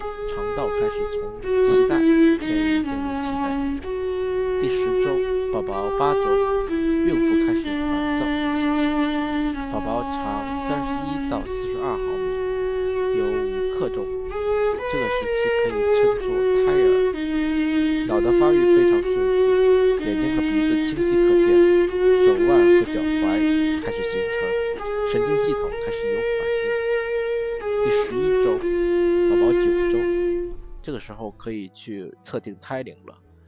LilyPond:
\new Staff \with { instrumentName = "viola" } { \time 4/4 \tempo 4 = 63 gis'4. fis'8 e'8 dis'8 cis'4 | fis'2 g'4 e'4 | d'2 cis'2 | fis'2. gis'8 b'8 |
ais'8 gis'8 fis'4 dis'4 f'4 | fis'4 dis'4 f'4 fis'8 f'8 | dis'4 ais'4 gis'4 ais'4~ | ais'4 gis'8 fis'8 f'2 | }